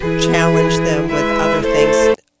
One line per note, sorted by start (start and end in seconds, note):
0.00 1.09 E3
0.00 2.14 E4
0.00 1.07 G#4
0.00 1.07 B4
1.09 1.63 G#3
1.09 1.62 B4
1.09 1.62 E5
1.62 2.14 A3
1.62 2.14 A4
1.62 2.14 C5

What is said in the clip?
challenge them with other things